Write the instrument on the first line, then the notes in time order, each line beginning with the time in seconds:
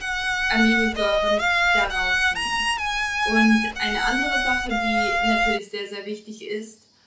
violin
0.00 F#5
0.95 D#5
1.39 F5
1.90 F#5
2.35 A#5
2.78 G#5
3.75 F#5
4.69 F5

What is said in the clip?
Aminosäuren daraus nehmen. Und eine andere Sache, die natürlich sehr, sehr wichtig ist,